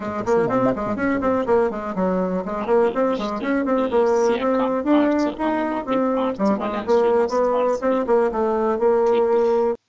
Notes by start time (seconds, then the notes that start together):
0.00 G#3
0.25 A#3
0.49 C4
0.75 G#3
0.96 C#4
1.20 C4
1.45 A#3
1.70 G#3
1.95 F#3
2.45 G#3
2.66 A#3
2.94 C4
3.18 G#3
3.41 C#4
3.65 C4
3.90 A#3
4.40 C4
4.84 D4
5.38 D#4
5.85 C4
6.38 G3
6.58 G#3
6.86 A#3
7.28 B3
7.81 C4
8.06 A#3
8.31 A3
8.78 A#3